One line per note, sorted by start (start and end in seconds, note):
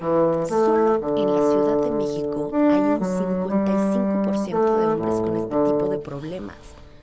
0.00 0.49 E3
0.49 0.99 A3
1.00 2.50 D3
2.50 2.99 D4
2.99 3.48 F#3
3.48 4.48 G3
4.50 4.97 A3
4.97 5.47 A2
5.49 5.99 D3